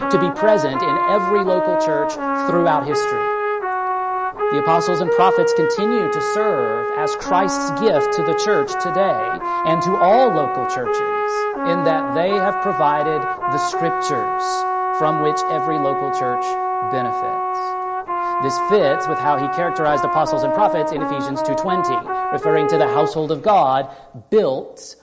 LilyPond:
\new Staff \with { instrumentName = "trombone" } { \time 4/4 \tempo 4 = 83 cis'8 dis'8 f'4 dis'4 cis'4 | gis'4 fis'4 gis'4 ais'4 | gis'2 cis'4 gis'4 | fis'4 f'4 fis'4 gis'4 |
cis'4 fis'4. f'8 fis'4~ | fis'1~ | fis'4 f'4 fis'4. f'8 | dis'4 cis'8 dis'8 f'8 fis'8 gis'4 | }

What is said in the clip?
to be present in every local church throughout history. The apostles and prophets continue to serve as Christ's gift to the church today and to all local churches in that they have provided the scriptures from which every local church benefits. This fits with how he characterized apostles and prophets in Ephesians 2.20, referring to the household of God built